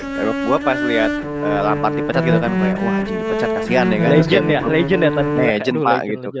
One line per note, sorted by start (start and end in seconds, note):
0.00 0.61 C#4
0.61 1.22 D4
1.22 2.12 D3
2.12 2.43 E3
2.45 2.76 F#3
2.76 3.06 G3
3.06 3.67 A3
3.68 3.97 F#3
3.97 4.27 E3
4.29 4.59 D3
4.61 4.90 C#3
4.90 5.51 D3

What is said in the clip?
gue pas lihat uh, Lampard dipecat gitu kan kayak wah anjing dipecat kasihan ya kan legend kayak, ya legend ya tan kita legend pak legend, gitu legend.